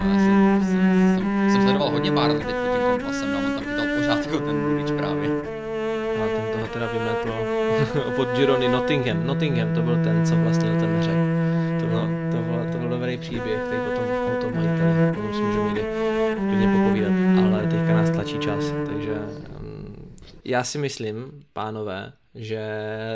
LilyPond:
\new Staff \with { instrumentName = "cello" } { \time 4/4 \tempo 4 = 99 g4 fis4 g4 d4 | b4 cis'4 d'4 d4~ | d4 a2 ais4 | a4 b2 e4~ |
e1~ | e2 b2 | e4 gis4 a4 g4 | fis4 e4 d2 | }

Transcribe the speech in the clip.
Já jsem, jsem, jsem sledoval hodně Barnley teď pod tím kompasem, no a on tam chytal pořád jako ten Budič právě. A ten toho teda vymetl od Girony Nottingham. Nottingham to byl ten, co vlastnil ten řek. To byl, no. to byl, to byl dobrý příběh tady o tom, o tom majiteli. O tom si můžeme někdy klidně popovídat. Ale teďka nás tlačí čas. Takže um, já si myslím, pánové, že